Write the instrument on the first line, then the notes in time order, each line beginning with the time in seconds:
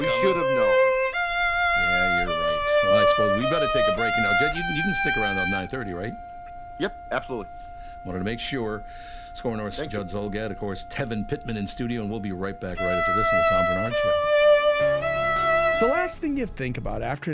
violin
0.00 C5
1.13 F5
2.26 D5
3.40 D#5
3.97 F5
4.54 G5
5.67 F5
12.77 E5
13.90 D5
15.01 E5